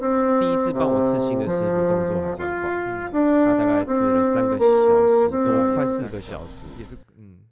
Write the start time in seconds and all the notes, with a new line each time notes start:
0.00 C4
0.73 C3
1.45 F3
2.37 F4
3.12 D4
3.86 C4
4.58 A#3
5.29 C4